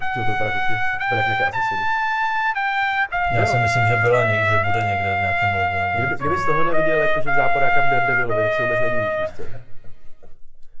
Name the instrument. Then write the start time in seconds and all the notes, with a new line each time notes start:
trumpet
0.00 F#5
0.99 G5
1.52 A5
2.55 G5
3.11 F5
4.12 E5
4.63 F5
6.19 C#5
6.72 D#5
7.26 F5
8.29 D#5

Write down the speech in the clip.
Ty to vypadá kutě. To vypadá jak nějaký asasin. Já Jo. si myslím, že byla něk, že bude někde v nějakém logu. Nebo Kdyby, něco. kdyby z tohohle viděl jakože v záporáka v Daredevilovi, tak se vůbec nedivíš, víš co?